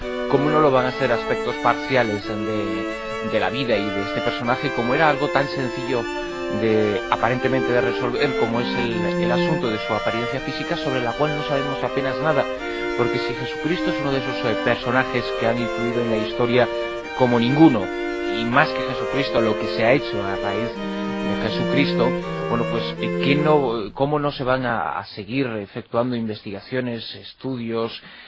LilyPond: <<
  \new Staff \with { instrumentName = "violin" } { \time 4/4 \tempo 4 = 81 d''4 e''4 fis''4 e''4~ | e''4 f''4 g''4 a''4~ | a''4 g''2 f''8 g''8 | a''4 f''4 g''2 |
dis''4 f''4 g''2 | dis''4 f''8 dis''8 d''4 g''4 | f''4 dis''2 d''4 | dis''4 d''8 c''8 cis''4 c''4 | }
  \new Staff \with { instrumentName = "violin" } { \time 4/4 fis'4 a'2 cis''4~ | cis''4 d''4 c''2 | d''2 g'4 a'8 ais'8 | c''4 d''4 dis''4 d''4 |
c''4 ais'4. c''8 d''4 | c''2 ais'2~ | ais'4 c''2 ais'4~ | ais'2. a'4 | }
  \new Staff \with { instrumentName = "viola" } { \time 4/4 b4 cis'4 d'4 e'4 | a'2 g'4 f'4~ | f'2 e'8 d'8 c'4 | f'4 ais'2 g'4~ |
g'4 f'4 dis'4 d'4 | g'4 f'2 dis'4 | f'4 g'4 f'2 | dis'4 f'4 g'8 ais8 f'4 | }
  \new Staff \with { instrumentName = "cello" } { \time 4/4 b4 a4 d'4 a4~ | a4 d'4 e'4 f'8 e'8 | d'8 c'8 ais8 c'4 ais8 a8 g8 | f4 ais4 dis'4 b4 |
c'4 d'4 dis'4 b4 | c'8 ais8 a4 ais4 dis'4 | d'4 c'8 ais8 a4 ais8 a8 | g4 f4 e4 f4 | }
>>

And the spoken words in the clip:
¿cómo no lo van a ser aspectos parciales de, la vida y de este personaje? Como era algo tan sencillo de aparentemente de resolver como es el, el, asunto de su apariencia física sobre la cual no sabemos apenas nada porque si Jesucristo es uno de esos eh, personajes que han influido en la historia como ninguno y más que Jesucristo, lo que se ha hecho a raíz de Jesucristo, bueno, pues eh, ¿cómo no se van a, seguir efectuando investigaciones, estudios